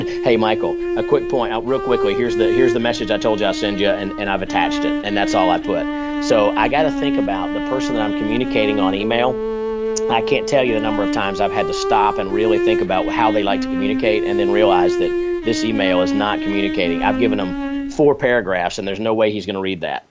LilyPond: \new Staff \with { instrumentName = "viola" } { \time 4/4 \tempo 4 = 107 f'2. g'4 | f'4 dis'2. | d'4 dis'4 d'2 | cis'4 d'2 cis'4 |
a2. d'4 | g'2 f'4 dis'4 | c'4 f'2~ f'8 dis'8 | cis'4 dis'4 c'4 cis'4 | }